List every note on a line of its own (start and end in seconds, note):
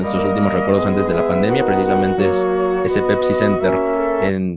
0.00 0.72 G3
0.00 0.72 A#3
0.00 0.71 A#4
0.00 1.08 D#5
0.73 1.45 G#3
0.73 2.16 B3
0.73 1.46 G#4
1.10 1.45 E5
1.46 2.16 D#3
1.46 3.95 F#4
1.46 2.18 F#5
2.16 2.86 F#3
2.16 2.87 A#3
2.16 2.89 C#5
2.86 3.58 B3
2.86 3.60 B3
2.86 3.59 D#5
3.59 4.29 A#3
3.59 4.29 C#4
3.59 4.29 E5
3.95 4.29 A4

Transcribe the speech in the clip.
nuestros últimos recuerdos antes de la pandemia, precisamente es ese Pepsi Center, en